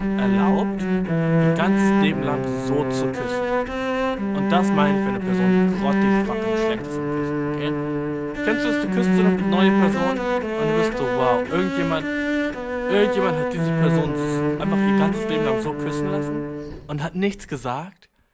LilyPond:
\new Staff \with { instrumentName = "cello" } { \time 4/4 \tempo 4 = 115 g4. fis8 e4 g4 | c2 b4 c'4 | g2 fis4 g4 | a4 d2. |
d'4 fis4 g4 c'8 b8 | a4 b4 cis'4 d'4 | b2 e4 d4 | g4 a4 d2 | }